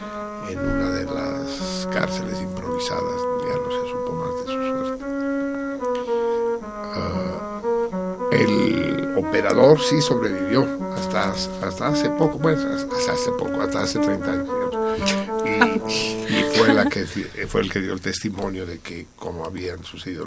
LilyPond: \new Staff \with { instrumentName = "bassoon" } { \time 4/4 \tempo 4 = 114 gis4 cis'4 cis4 fis4~ | fis4 b2.~ | b8 c'4 cis'4. b8 ais8~ | ais8 gis4 fis8 gis8 ais8 fis8 b8~ |
b8 cis'4 dis'8 cis'8 b4 cis'8~ | cis'8 fis2 d'4 cis'8~ | cis'8 b4 cis'4 d'8 cis'8 b8 | a8 g8 a4 a,4 d4 | }